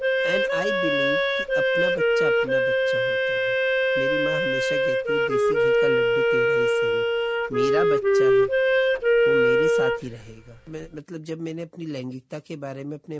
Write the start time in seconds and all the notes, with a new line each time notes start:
0.00 C5
0.48 C#5
1.48 C5
1.97 A#4
2.47 C5
5.05 A#4
5.29 G#4
5.53 A#4
7.51 G#4
8.01 G4
8.47 C5
9.01 A#4